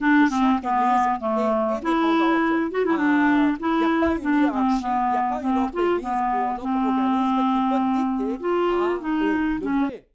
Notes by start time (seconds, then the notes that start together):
0.00 D4
0.29 C4
0.62 B3
1.20 A3
1.82 E4
2.71 F#4
2.85 E4
2.97 D4
3.59 E4
4.21 D4
4.51 C4
4.80 B3
5.40 C4
5.73 F4
6.00 B3
6.61 C4
8.39 F4
8.99 D#4
9.61 C#4